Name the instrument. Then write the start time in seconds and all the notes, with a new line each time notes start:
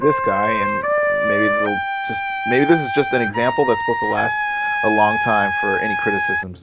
trumpet
0.00 C5
0.82 D5
1.65 G5
3.33 A#5
4.16 G#5